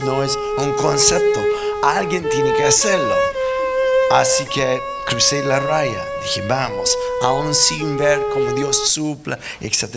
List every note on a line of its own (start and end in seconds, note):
0.00 2.22 G#4
2.22 2.78 A4
2.80 3.34 C#5
3.34 4.45 C5
4.46 6.67 C#5
6.67 7.78 B4
7.78 8.89 G#4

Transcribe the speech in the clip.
no es un concepto. Alguien tiene que hacerlo. Así que crucé la raya. Dije, vamos, aún sin ver cómo Dios supla, etc.